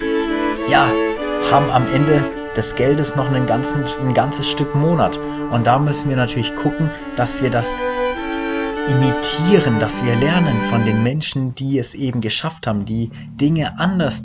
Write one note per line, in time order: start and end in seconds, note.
0.00 1.15 A3
0.00 0.28 C#4
0.00 0.56 E4
0.00 0.29 A4
0.28 0.57 D4
0.28 0.56 B4
0.56 1.15 E4
0.56 1.19 A4
0.56 1.14 C#5
1.15 1.73 B3
1.15 1.75 D4
1.15 1.73 G#4
1.15 1.73 D5
1.73 2.32 C#4
1.73 2.33 E4
1.73 7.56 A4
1.73 2.32 E5
2.32 4.08 D4
2.32 8.14 D4
2.32 7.55 F#5
4.10 6.41 D3
6.41 6.99 D4
6.99 7.57 C#4
7.55 8.15 B3
7.55 8.16 B4
7.55 8.72 G5
8.14 8.74 C#4
8.14 8.72 E4
8.14 9.91 A4
8.74 9.32 D4
8.74 11.06 D4
8.74 9.90 F#5
9.32 9.90 D3
9.90 11.06 G3
9.90 11.06 B4
9.90 11.06 G5